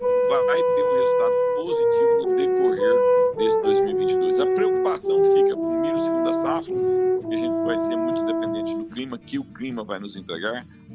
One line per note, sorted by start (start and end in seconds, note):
0.00 1.67 B4
1.67 2.23 A#4
2.23 2.78 F#4
2.78 3.33 B4
3.36 3.63 A4
3.63 3.87 G4
3.87 4.98 F#4
5.03 5.53 G4
5.53 6.64 E4
6.67 7.22 F#4
7.23 8.89 E4